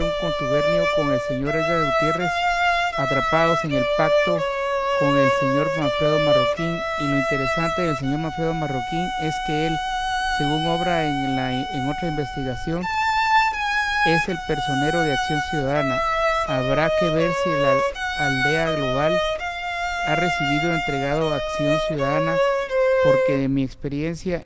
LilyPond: \new Staff \with { instrumentName = "violin" } { \time 4/4 \tempo 4 = 82 d''2 e''4 f''4 | e''4 d''4 cis''2 | d''4 e''2 fis''4~ | fis''1~ |
fis''4. a''4 gis''4 fis''8~ | fis''4. e''4 dis''4 cis''8~ | cis''8 fis''4 dis''4 f''4.~ | f''4 dis''4 cis''4 c''4 | }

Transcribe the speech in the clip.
un contubernio con el señor Edgar Gutiérrez, atrapados en el pacto con el señor Manfredo Marroquín. Y lo interesante del señor Manfredo Marroquín es que él, según obra en, la, en otra investigación, es el personero de Acción Ciudadana. Habrá que ver si la aldea global ha recibido entregado Acción Ciudadana porque de mi experiencia